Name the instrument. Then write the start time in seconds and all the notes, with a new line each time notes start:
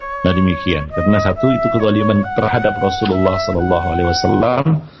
flute
0.00 C#5
0.90 D#5
1.35 E5
1.79 C#5
2.23 F#5
3.11 E5
3.57 F#5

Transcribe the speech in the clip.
Nah demikian karena satu itu kezaliman terhadap Rasulullah Sallallahu Alaihi Wasallam